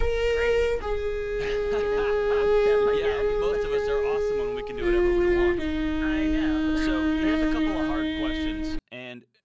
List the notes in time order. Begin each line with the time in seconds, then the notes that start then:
0.00 A#4
0.81 G#4
4.81 F4
5.58 D#4